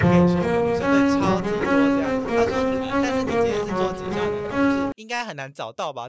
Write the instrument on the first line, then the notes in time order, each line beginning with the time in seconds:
double bass
0.01 F3
0.41 A#3
0.81 C#4
1.25 F#3
1.42 G#3
1.64 C#4
2.03 C4
2.28 A#3
2.49 C4
2.89 C#4
3.06 C4
3.29 A#3
3.49 G#3
3.69 F#3
4.11 G#3
4.51 C#4